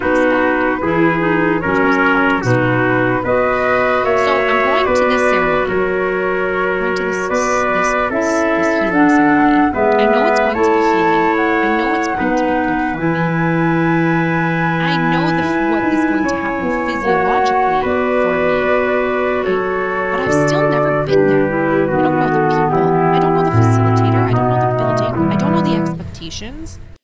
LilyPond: <<
  \new Staff \with { instrumentName = "flute" } { \time 4/4 \tempo 4 = 74 b'2 cis''4 b'4 | dis''4 e''4 d''4 cis''4~ | cis''4 d''4 e''4 fis''4 | e''4 a''4 fis''2 |
gis''1~ | gis''4 fis''4 d''2 | cis''4 d''4 b'4. a'8 | g'4 fis'2 e'4 | }
  \new Staff \with { instrumentName = "trumpet" } { \time 4/4 fis'4 gis'4 ais'4 fis'4 | b'4 cis''4 b'4 ais'4~ | ais'4 b'4 a'2 | b'4 cis''2 b'4~ |
b'1 | cis''2 b'2 | a'2 g'4 fis'4 | e'2 dis'4 b4 | }
  \new Staff \with { instrumentName = "clarinet" } { \time 4/4 dis'4 e'8 dis'8 cis'4 dis'4 | fis'1~ | fis'2 e'4 d'4 | b4 e'2 dis'4 |
e'1~ | e'4 fis'2.~ | fis'2 d'8 e'8 b4~ | b4 c'4 b8 a8 g4 | }
  \new Staff \with { instrumentName = "tuba" } { \time 4/4 b4 e4 fis4 b,4 | b4 ais4 b4 fis4~ | fis4 b4 cis'4 d'4 | gis4 a2 b4 |
e2. e'8 dis'8 | cis'8 b8 ais4 b2 | fis4 d4 g4 dis4 | e4 a,4 b,4 e4 | }
>>